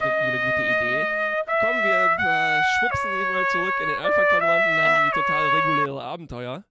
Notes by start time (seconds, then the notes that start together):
0.00 D#5
1.47 E5
2.18 F#5
2.90 C#5
4.03 D5
4.40 E5
5.12 C#5